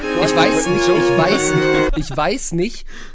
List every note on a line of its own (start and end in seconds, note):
0.00 0.61 C4
0.00 0.64 D#4
0.00 0.63 G#4
0.00 1.25 G#5
0.61 1.25 A#3
0.61 1.27 F4
0.61 1.59 C#5
1.25 1.89 D#3
1.25 1.89 F#4
1.25 1.88 F#5
1.59 1.89 C5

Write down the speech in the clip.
Gott, ich ich weiß nicht, ich weiß nicht, ich weiß nicht,